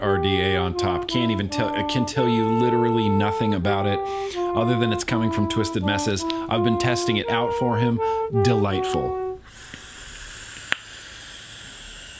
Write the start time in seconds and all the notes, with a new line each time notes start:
0.00 G4
0.70 F4
1.05 E4
1.46 D4
2.13 A4
3.60 G4
4.30 F4
5.04 E4
5.78 D4
6.15 E4
6.49 F4
7.22 A#4
7.95 A4
8.29 G4
8.66 F#4